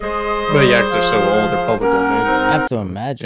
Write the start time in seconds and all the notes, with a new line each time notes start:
0.00 G#3 G#4 C5 D#5
0.47 G3
0.89 F3 F5
1.79 A#3 C#4 A#4 F#5
2.21 C4 D#4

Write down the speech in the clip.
but yeah, because they're so old, they're public domain now. I have to so, imagine.